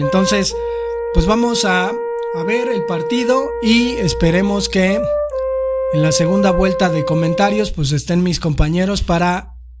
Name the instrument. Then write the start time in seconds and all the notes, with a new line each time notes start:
horn
0.00 C5
0.49 A#4
4.85 D5
5.31 C5